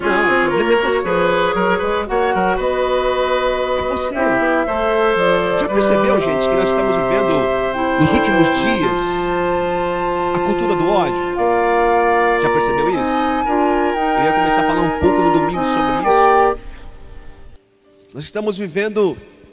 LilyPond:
<<
  \new Staff \with { instrumentName = "flute" } { \time 4/4 \tempo 4 = 116 cis''1 | fis''4 dis''2. | e''2 d''2 | e''2. g''4~ |
g''4 a''2.~ | a''2 f''2 | ais''4 gis''2 g''4~ | g''8 gis''8 ais''4 gis''4 g''4 | }
  \new Staff \with { instrumentName = "oboe" } { \time 4/4 gis'4 ais'4 b'4 ais'8 b'8 | cis''8 ais'8 b'2. | g'4 c''2 b'4 | c''1~ |
c''1~ | c''2 d''2~ | d''4 dis''4 ais'2~ | ais'2 dis''4 d''4 | }
  \new Staff \with { instrumentName = "clarinet" } { \time 4/4 f'4. fis'8 gis'2 | fis'1 | e'4 a'2 g'4~ | g'2. e'4~ |
e'4 f'2.~ | f'1~ | f'4 dis'4 f'4 dis'4~ | dis'4 f'4 dis'4 g'4 | }
  \new Staff \with { instrumentName = "bassoon" } { \time 4/4 cis'8 c'8 ais4 f4 fis8 gis8 | ais8 fis8 b2. | c'8 b8 a4 f4 g4 | c2.~ c8 d8 |
e8 c8 f2.~ | f2 ais2~ | ais4 c'4 d'4 dis'4~ | dis'4 d'4 c'4 ais4 | }
>>